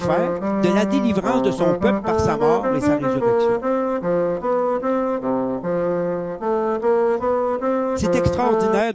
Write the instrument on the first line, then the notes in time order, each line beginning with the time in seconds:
bassoon
0.00 F3
0.40 G3
1.22 C3
1.57 F3
1.79 G3
2.03 A3
2.38 A#3
2.62 C4
2.80 D4
3.01 C4
3.19 A#3
3.61 C4
4.01 F3
4.40 B3
4.81 C4
5.20 C3
5.62 F3
6.39 A3
6.81 A#3
7.19 B3
7.60 C4
8.02 F3
8.40 A3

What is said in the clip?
faire, de la délivrance de son peuple par sa mort et sa résurrection. C'est extraordinaire